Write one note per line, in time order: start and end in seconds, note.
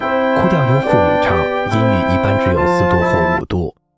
0.00 0.85 C4
0.00 0.86 E4
0.00 0.82 C5
0.00 2.55 G5
0.82 1.70 B3
0.82 1.29 D4
0.82 1.68 D5
1.29 1.70 G4
1.70 2.56 C4
1.70 2.55 E4
1.70 3.41 C5
2.55 3.41 F3
2.55 2.98 F4
2.55 3.41 A5
3.00 3.41 E4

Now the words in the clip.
哭调由妇女唱，音域一般只有四度或五度，